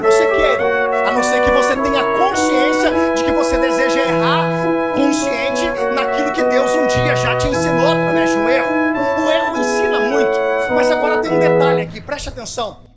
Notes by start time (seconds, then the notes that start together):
0.00 A3 A4 C#5 E5
0.29 G4
0.58 A#3 F#4 F#5
0.91 E5
1.14 B3 B4 D5
1.74 C#4 E4 A#4 C#5
2.30 D#4 F#4 B4 F#5
2.88 E4 G#5
4.04 E3
4.63 E4
4.91 D#4
5.18 C#4 C#5
5.50 B3
5.77 A#3 F#4 F#5
6.06 E5
6.34 B3 B4 D#5
6.94 B2
7.51 E3 E4 G#5
8.08 E4
8.65 D#4
8.94 C#4 C#5 A5
9.53 B3 G#4 G#5
10.10 A3 C#5 F#5
10.68 B3 D#4 B4
10.99 A4
11.24 E3 B3 G#4 E5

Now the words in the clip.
você queira. A não ser que você tenha consciência de que você deseja errar, consciente naquilo que Deus um dia já te ensinou através de um erro. O erro ensina muito, mas agora tem um detalhe aqui, preste atenção.